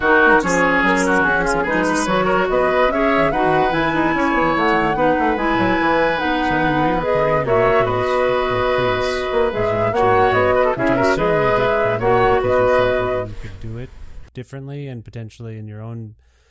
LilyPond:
<<
  \new Staff \with { instrumentName = "flute" } { \time 4/4 \tempo 4 = 145 ais'4 cis''4 ais'4 gis'4 | b'4 cis''4 dis''4 e''4 | fis''4 gis''2 fis''4~ | fis''4 gis''2 fis''4~ |
fis''4 dis''4 e''4 dis''4~ | dis''2. e''4 | fis''4 dis''4 e''4 dis''4 | e''4 fis''4 dis''2 | }
  \new Staff \with { instrumentName = "oboe" } { \time 4/4 fis'4 gis'4. fis'4 f'8 | gis'8 b'4 ais'8 b'4 cis''4 | b'2 cis''2 | b'1~ |
b'2 cis''4 b'4~ | b'1 | cis''4. b'16 a'16 gis'8 ais'8 b'4~ | b'4 cis''4 b'2 | }
  \new Staff \with { instrumentName = "clarinet" } { \time 4/4 dis'4 cis'2. | dis'4 fis'2 gis'4 | fis'4 e'2. | dis'4 e'2 dis'4~ |
dis'4 gis'4 fis'2~ | fis'2. gis'4 | fis'2 e'8 fis'8 gis'4~ | gis'4 fis'2. | }
  \new Staff \with { instrumentName = "bassoon" } { \time 4/4 dis4 f4 fis4 cis'4 | gis4 fis4 b4 cis'4 | dis'4 e'8 dis'8 cis'8 b8 a4 | b8 a8 gis8 fis8 e4 b4~ |
b2 ais4 b4~ | b2~ b8 ais8 gis4 | ais4 b4 cis'4 gis4~ | gis4 ais4 b2 | }
>>